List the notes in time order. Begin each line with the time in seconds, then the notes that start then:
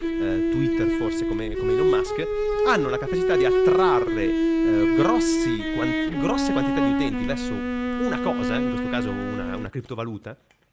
0.01 E4
1.54 F#4
2.05 G#4
3.06 F#4
4.06 E4
5.59 D#4
6.13 C#4
7.11 B3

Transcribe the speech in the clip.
eh, Twitter forse come, come, Elon Musk, hanno la capacità di attrarre eh, grossi, quan- grosse quantità di utenti verso una cosa, in questo caso una, una criptovaluta